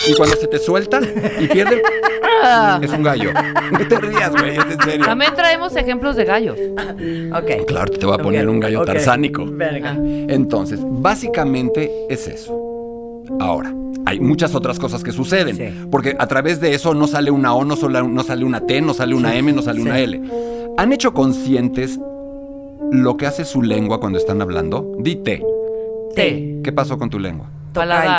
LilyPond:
\new Staff \with { instrumentName = "tuba" } { \time 4/4 \tempo 4 = 71 a4 gis4 a4 d4~ | d4 d'4~ d'16 cis'8 b8 a8 g16~ | g16 e8 a8 g8 a4 d4 d'16~ | d'8. c'8 ais8 a4 ais4 c'16~ |
c'8. f2~ f16 cis'4 | d'4 e'4 f'8 e'8 d'8 c'8 | ais4 c'4 cis'4 d'8 cis'8 | b8 a8 g4 a4 d4 | }